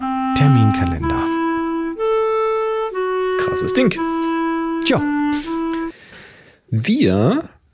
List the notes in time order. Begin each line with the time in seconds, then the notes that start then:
0.00 C4
0.99 E4
1.95 A4
2.92 F#4
3.94 E4
4.93 D4
5.42 E4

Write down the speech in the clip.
Terminkalender. Krasses Ding. Tja. Wir